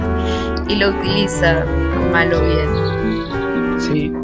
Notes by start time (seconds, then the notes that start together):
0.00 F#3 A3 C#4 F#4
0.64 C#4 F#4 A4
1.01 E3
1.31 D3 D4 B4
1.63 C#3 E4 A#4 C#5
1.99 B2 F#4 B4 D5
2.63 E3 G4 C#5
2.99 E4
3.27 F#3 C#4 A#4
3.63 D4
3.80 E4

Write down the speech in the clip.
y lo utiliza mal o bien. Sí,